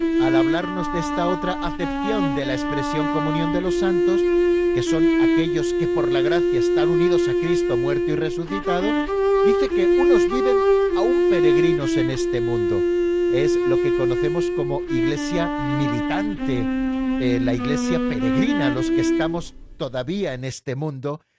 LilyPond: \new Staff \with { instrumentName = "viola" } { \time 4/4 \tempo 4 = 99 e'4 d'2 cis'4 | d'2 f'2 | e'4 f'2.~ | f'2 d'16 g'16 d'8 g'4 |
f'4 g'4 f'4. e'8 | f'1~ | f'8 e'8 d'2 c'4~ | c'4 b4 c'8 d'8 e'4 | }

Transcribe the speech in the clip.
al hablarnos de esta otra acepción de la expresión comunión de los santos, que son aquellos que por la gracia están unidos a Cristo muerto y resucitado, dice que unos viven aún peregrinos en este mundo. Es lo que conocemos como iglesia militante, eh, la iglesia peregrina, los que estamos todavía en este mundo,